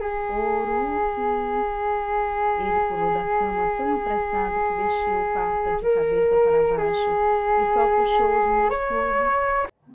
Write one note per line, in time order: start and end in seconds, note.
0.00 5.81 G#4
5.82 6.77 A#4
6.77 8.70 G#4
8.70 9.66 C#5